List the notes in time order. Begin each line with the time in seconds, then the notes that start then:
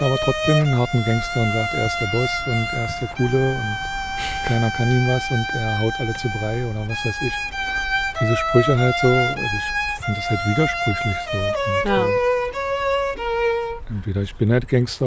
0.00 D#5
0.64 F5
3.15 G5
6.88 G#5
7.51 G5
8.14 E5
8.76 F5
9.36 G#5
10.01 F5
11.26 D#5
11.55 C#5
11.88 B4
12.53 C#5
13.16 A#4